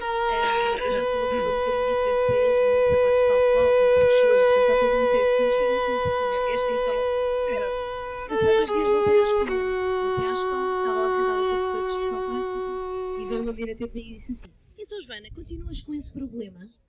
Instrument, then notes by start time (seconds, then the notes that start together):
violin
0.00 A#4
0.79 B4
8.28 A4
8.67 G#4
9.48 F#4